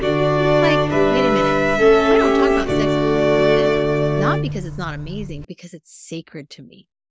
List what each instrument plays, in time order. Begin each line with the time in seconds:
0.00 tuba D3, viola D4, violin F#4 D5
0.90 tuba G3, violin B4 E5
1.78 tuba A3, viola C#4, violin A4
2.22 violin G4
2.65 tuba D3, viola A3, violin F#4 D5